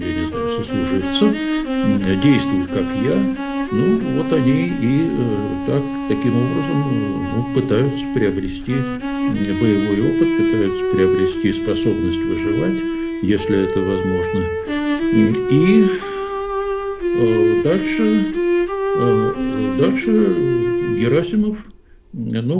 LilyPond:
\new Staff \with { instrumentName = "viola" } { \time 4/4 \tempo 4 = 90 dis'8 ais8 c'8 cis'8 dis'8 c'8 cis'4 | c'4 cis'8 fis'8 c'4 cis'4~ | cis'1~ | cis'4 b8 cis'8 dis'4 e'4 |
fis'4 e'2. | a'2 d'8 e'8 fis'4 | g'4. f'4 dis'4 f'8 | g'4 c'4 f'2 | }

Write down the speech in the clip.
я не знаю, сослуживца, действуй как я, ну вот они и э, так, таким образом э, ну, пытаются приобрести боевой опыт, пытаются приобрести способность выживать, если это возможно. И э, дальше, дальше Герасимов, ну,